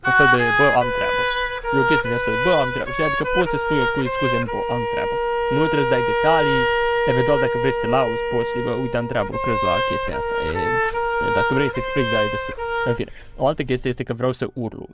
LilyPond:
\new Staff \with { instrumentName = "oboe" } { \time 4/4 \tempo 4 = 148 fis'4 gis'4 b'2 | ais'4 b'2 cis''4 | b'8 ais'4. c''4 ais'4~ | ais'1~ |
ais'1~ | ais'2. c''4~ | c''4 ais'4 a'4 ais'4~ | ais'4 c''2 ais'4 | }